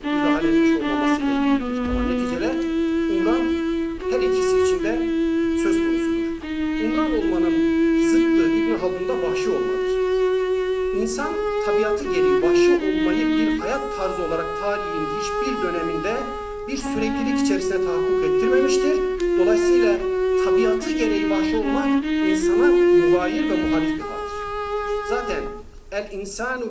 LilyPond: \new Staff \with { instrumentName = "viola" } { \time 4/4 \tempo 4 = 75 d'8 e'8 d'8 cis'8 b4 e'4~ | e'4 fis'4 e'2 | dis'4 e'2 fis'4~ | fis'2 gis'4 fis'8 f'8 |
dis'4 gis'2.~ | gis'4 cis'4 fis'2 | f'4 fis'4 dis'4 cis'8 dis'8 | f'4 dis'4 gis'2 | }